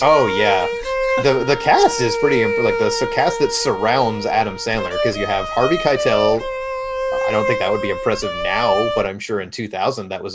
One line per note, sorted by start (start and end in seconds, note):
0.00 0.82 A#4
0.83 1.24 C5
1.24 4.73 A#4
4.77 4.90 C5
4.90 5.11 D5
5.14 5.95 D#5
5.95 6.36 D5
6.39 8.21 C5
8.21 9.03 D5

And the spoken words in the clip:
Oh yeah, the the cast is pretty imp- like the so cast that surrounds Adam Sandler because you have Harvey Keitel. I don't think that would be impressive now, but I'm sure in 2000 that was